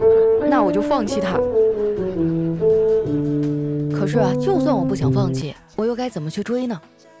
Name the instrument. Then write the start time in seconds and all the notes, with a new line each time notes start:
tuba
0.00 A3
0.41 D4
1.08 C#4
1.34 B3
1.52 A3
1.73 G#3
1.97 F#3
2.15 E3
2.59 A3
3.05 D3
4.12 B3
4.53 C4
5.01 C3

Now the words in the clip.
那我就放弃它。可是啊，就算我不想放弃，我又该怎么去追呢？